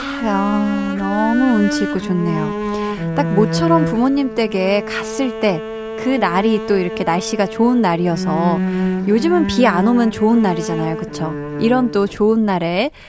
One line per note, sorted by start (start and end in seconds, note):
0.00 0.98 C#4
0.99 1.98 D4
1.99 2.97 G#3
2.97 3.95 E3
3.96 8.11 A3
8.11 9.09 F#3
9.15 10.13 G3
10.13 11.07 A3
11.07 12.06 D3